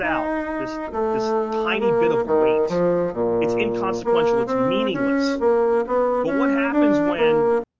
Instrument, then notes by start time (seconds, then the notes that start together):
bassoon
0.02 D#4
0.92 A3
1.79 A#3
2.26 D#3
2.68 F3
3.13 A#2
4.04 A#3
4.46 C4
4.93 C#4
5.40 A#3
5.86 B3
6.25 C#4
6.71 D4
7.17 A#3